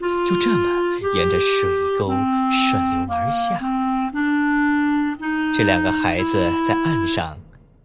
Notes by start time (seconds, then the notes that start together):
0.00 F4
1.01 G4
2.06 C4
3.08 A#3
3.59 C4
4.12 D4
5.20 D#4
6.15 E4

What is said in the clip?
就这么沿着水沟顺流而下。这两个孩子在岸上